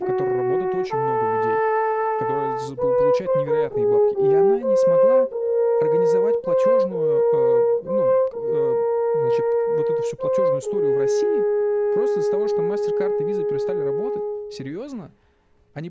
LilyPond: \new Staff \with { instrumentName = "horn" } { \time 4/4 \tempo 4 = 130 fis'2 a'2~ | a'2 b'4 c''8 ais'8 | gis'4 g'4 c''4. ais'8~ | ais'2 c''4 ais'4~ |
ais'4 c''4 ais'2~ | ais'2 c''4 gis'4~ | gis'1~ | gis'1 | }